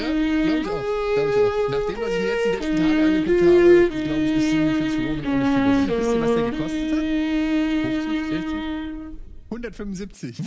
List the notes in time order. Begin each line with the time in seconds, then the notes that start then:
0.00 D#4
0.64 G#4
1.96 A#4
2.60 D#4
3.26 F4
3.90 D#4
5.24 C#4
5.88 A#3
6.52 D#4